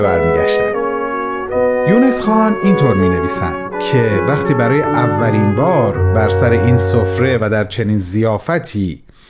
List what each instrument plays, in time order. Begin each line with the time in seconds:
0.00 tuba G#3, trombone B3, horn G#4, trumpet E5
0.37 trumpet D#5
0.72 tuba A#3, trombone C#4, trumpet C#5
1.10 horn F#4
1.47 trombone B3, tuba B3, trumpet D#5
2.23 tuba F#3, trombone A3, trumpet C#5
2.60 tuba G#3, trombone B3
2.96 tuba A3, trombone C#4
3.32 tuba F#3
3.66 horn G#4, trumpet B4
3.73 trombone D4
4.06 tuba F3, trombone C#4
4.42 tuba F#3, trumpet A4
4.82 tuba D3, trombone D4, horn F#4
5.17 tuba B2, trumpet G#4
5.54 tuba C#3, trombone C#4, horn F4
5.75 trombone B3
5.92 tuba F#2, trombone A#3, horn C#4, trumpet F#4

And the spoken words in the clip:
برمیگشتن. یونس خان اینطور می نویسن که وقتی برای اولین بار بر سر این سفره و در چنین زیافتی